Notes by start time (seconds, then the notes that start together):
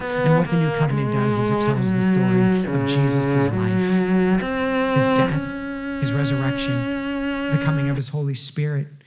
0.00 B3
0.45 A#3
0.90 G#3
1.75 F#3
2.67 C#3
3.51 F#3
4.41 C4
5.30 C#4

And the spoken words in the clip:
And what the new covenant does is it tells the story of Jesus' life, his death, his resurrection, the coming of his Holy Spirit,